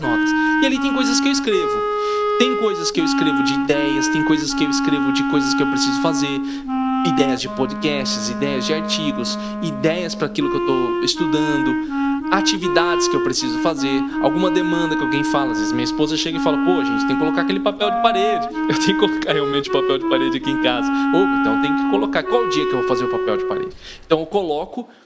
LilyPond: \new Staff \with { instrumentName = "clarinet" } { \time 4/4 \tempo 4 = 81 dis'4 cis'4 gis'2 | cis'4 dis'4 cis'2~ | cis'4 c'4 gis2~ | gis2 f'4 dis'4 |
cis'8 dis'8 f'4 dis'8 cis'8 dis'4~ | dis'2 cis'2 | ais4 dis'4 gis'8 fis'8 e'8 dis'8 | cis'2 fis'2 | }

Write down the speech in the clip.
notas. E ali tem coisas que eu escrevo. Tem coisas que eu escrevo de ideias, tem coisas que eu escrevo de coisas que eu preciso fazer, ideias de podcasts, ideias de artigos, ideias para aquilo que eu estou estudando, atividades que eu preciso fazer, alguma demanda que alguém fala. Às vezes minha esposa chega e fala: pô, gente tem que colocar aquele papel de parede. Eu tenho que colocar realmente papel de parede aqui em casa. Ou então tem que colocar qual dia que eu vou fazer o papel de parede. Então eu coloco